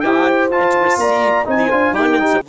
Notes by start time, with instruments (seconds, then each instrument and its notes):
0.00 tuba E4, trombone G4, horn C5, trumpet G5
0.50 tuba F4, trombone F4, trumpet A5
0.97 tuba A#3, horn D5, trumpet A#5
1.44 tuba C4, trombone D#4, horn C5, trumpet G#5
1.70 tuba D4, trombone F4
1.91 tuba D#4, trombone G4, trumpet G5
1.97 horn A#4
2.19 trombone D#4, horn G4